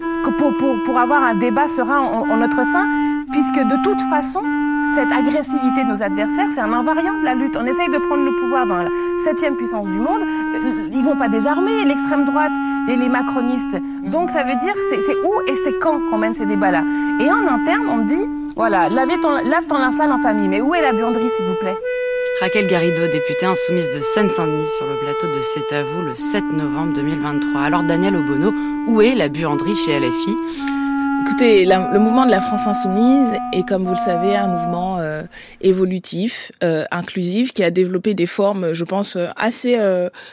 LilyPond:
\new Staff \with { instrumentName = "clarinet" } { \time 4/4 \tempo 4 = 55 e'2 d'4 c'4 | d'4 c'8 d'8 dis'4 f'4~ | f'4 dis'4 cis'2~ | cis'4 b8 g'8 fis'8 e'8 d'4~ |
d'4 e'4 d'4 a'4 | b'2 a'2 | d'2. e'4 | cis'4 b2 ais4 | }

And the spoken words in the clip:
pour, pour, pour avoir un débat serein en, en notre sein? Puisque de toute façon, cette agressivité de nos adversaires, c'est un invariant de la lutte. On essaye de prendre le pouvoir dans la septième puissance du monde. Euh, ils vont pas désarmer l'extrême droite et les macronistes. Mhm. Donc ça veut dire c'est où et c'est quand qu'on mène ces débats-là. Et en interne, on me dit voilà, lave ton, lave ton linge sale en famille. Mais où est la buanderie, s'il vous plaît? Raquel Garrido, députée insoumise de Seine-Saint-Denis sur le plateau de C'est à vous le 7 novembre 2023. Alors Daniel Obono, où est la buanderie chez LFI Écoutez, le mouvement de la France insoumise est, comme vous le savez, un mouvement euh, évolutif, euh, inclusif, qui a développé des formes, je pense, assez euh,